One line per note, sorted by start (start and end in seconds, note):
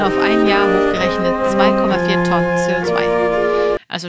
0.00 0.47 D#4
0.00 0.94 G4
0.00 1.90 D#5
0.08 0.51 C4
0.49 0.98 A#3
0.49 0.96 D4
0.96 1.45 G#3
0.96 1.90 C4
0.96 2.83 C5
1.46 1.89 G3
1.89 2.83 F3
1.89 3.77 F4
1.89 2.84 G#5
2.83 3.77 A#3
2.83 3.30 A#4
2.83 3.77 D5
3.33 3.77 G#4